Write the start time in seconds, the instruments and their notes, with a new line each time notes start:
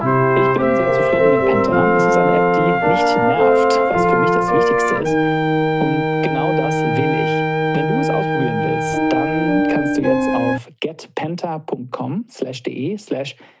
0.00 tuba C3, trombone E4, horn G4, trumpet C5
0.56 tuba C4, trombone G4, horn C5, trumpet E5
0.86 tuba A#3
1.15 tuba A3, trombone C4
1.40 tuba G3, horn A#4
1.69 tuba F3, horn A4, trumpet F5
2.80 tuba A#3, trombone D4, horn A#4
3.35 tuba A3, trombone C4, horn C5
3.91 tuba F3, trombone F4, horn A4
4.46 tuba A#3, horn A#4, trumpet D5
5.03 tuba D#3, trombone D#4, trumpet G5
8.92 tuba D#4
9.47 tuba D4
10.02 tuba C4, horn C5, trumpet G#5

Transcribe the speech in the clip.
Ich bin sehr zufrieden mit Penta. Es ist eine App, die nicht nervt, was für mich das Wichtigste ist. Und genau das will ich. Wenn du es ausprobieren willst, dann kannst du jetzt auf getpenta.com slash de slash